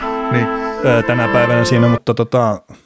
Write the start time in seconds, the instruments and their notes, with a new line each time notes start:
0.00 bassoon A3, clarinet C4, oboe E4, flute A4
0.75 clarinet D4, flute B4
0.97 clarinet E4, oboe A4, flute C5
1.25 bassoon G3
1.48 bassoon F3, clarinet F4
1.72 oboe B4, flute D5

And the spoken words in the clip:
niin. tänä päivänä siinä, mutta tota,